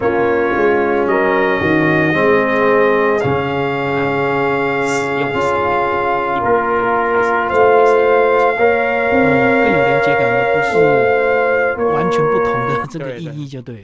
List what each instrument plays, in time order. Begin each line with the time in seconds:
0.00 tuba A#3, trombone C#4, horn F4, trumpet C#5
0.56 tuba G#3
1.06 tuba F#3, horn A#4, trumpet D#5
1.60 tuba D#3, horn F#4
2.13 tuba G#3, trombone C4, horn G#4
3.20 tuba C#3, trombone C#4, trumpet F5
5.33 tuba C#4, trombone F4
6.39 tuba A#3, horn A#4, trumpet A#4
7.49 tuba A3, horn C5, trumpet F5
8.56 tuba A#3, trombone A#4, horn C#5
9.11 tuba C4
9.66 tuba C#4
10.70 tuba A3, trombone F4, horn C5
11.76 tuba A#3, horn A#4, trumpet C#5